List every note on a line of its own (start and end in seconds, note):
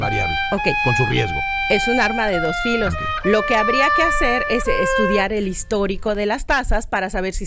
0.00 0.56 G5
0.56 1.15 G#5
1.15 2.31 G5
2.32 2.90 F5
2.91 3.20 D#5
3.23 4.65 D5
4.65 5.23 C5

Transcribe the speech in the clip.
variable. Ok. Con su riesgo. Es un arma de dos filos. Lo que habría que hacer es estudiar el histórico de las tasas para saber si